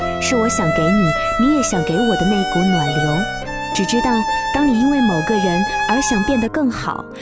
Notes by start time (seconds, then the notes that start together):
0.00 E5
1.70 F#5
3.46 A5
4.74 G#5